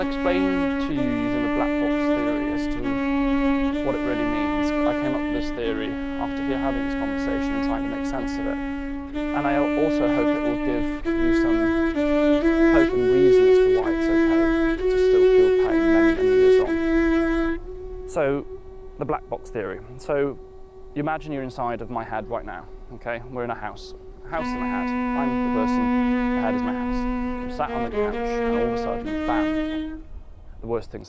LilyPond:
\new Staff \with { instrumentName = "viola" } { \time 4/4 \tempo 4 = 64 cis'4 d'2 cis'4 | d'2 cis'2~ | cis'4.~ cis'16 d'2 e'16~ | e'8. d'8 e'8 fis'4 e'4 fis'16~ |
fis'8. e'8 fis'8 e'4 fis'4~ fis'16~ | fis'1~ | fis'2 b2~ | b4. ais16 gis16 ais4 dis'4 | }